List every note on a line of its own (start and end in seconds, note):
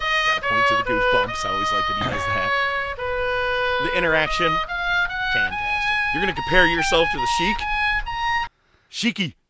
0.00 0.41 D#5
0.42 0.84 C#5
0.85 1.27 B4
1.27 2.11 D#5
2.11 2.96 C#5
2.97 4.24 B4
4.25 4.67 D#5
4.67 5.08 F5
5.08 5.50 F#5
5.50 6.35 G#5
6.35 6.77 A#5
6.77 6.98 G5
6.98 7.17 G#5
7.17 7.59 A#5
7.59 8.02 G#5
8.06 8.47 A#5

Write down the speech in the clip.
got to point to the goosebumps. I always like that he does that. the interaction, fantastic. You're gonna compare yourself to the Sheik. Sheiky